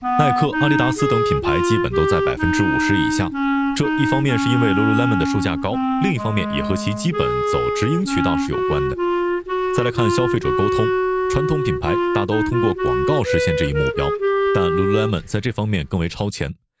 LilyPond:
\new Staff \with { instrumentName = "clarinet" } { \time 4/4 \tempo 4 = 127 b4 dis'4 gis'4 f'4 | g'4 dis'2 cis'4 | dis'4 cis'2. | c'4 gis2 gis'4~ |
gis'4 cis'4 fis'4 f'4 | fis'4 f'4 fis'2~ | fis'4 f'4 dis'8 f'8 fis'4 | b'4 ais'8 gis'8 g'2 | }